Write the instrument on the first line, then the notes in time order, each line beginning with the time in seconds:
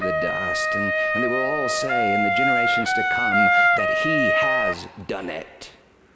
trumpet
0.00 D#5
1.88 F5
2.85 F#5
3.32 F5
3.78 D#5